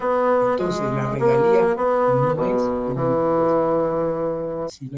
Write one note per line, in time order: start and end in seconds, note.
0.00 0.58 B3
0.58 1.17 G#3
1.19 1.76 A#3
1.76 2.35 B3
2.36 2.95 B2
2.95 4.70 E3